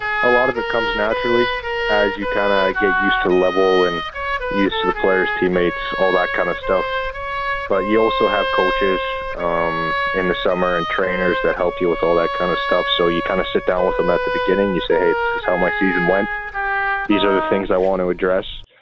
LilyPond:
\new Staff \with { instrumentName = "oboe" } { \time 4/4 \tempo 4 = 109 gis'4 ais'4 b'4 ais'4 | b'4 fis'4 dis''4. cis''8 | b'8 a'8 gis'4 cis''2 | c''4 cis''4 c''2~ |
c''4 cis''2 dis''4 | c''4 cis''2.~ | cis''4 b'2 ais'4 | gis'2 g'4 dis'4 | }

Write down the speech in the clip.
a lot of it comes naturally as you kind of get used to the level and used to the players, teammates, all that kind of stuff. But you also have coaches um, in the summer and trainers that help you with all that kind of stuff. So you kind of sit down with them at the beginning. You say, "Hey, this is how my season went. These are the things I want to address,"